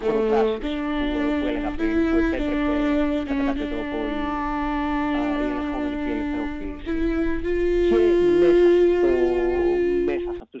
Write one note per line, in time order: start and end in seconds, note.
0.01 0.61 A3
0.62 1.78 D4
1.78 2.37 E4
2.37 3.26 D4
3.26 3.55 C#4
3.55 6.82 D4
6.86 7.43 E4
7.43 10.40 F4